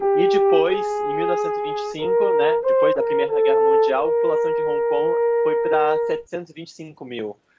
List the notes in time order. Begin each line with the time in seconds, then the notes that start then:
0.00 G4
0.66 G#4
1.98 A#4
2.63 C5
2.96 A#4
3.28 A4
3.94 A#4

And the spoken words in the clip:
E depois, em 1925, né, depois da Primeira Guerra Mundial, a população de Hong Kong foi para 725 mil.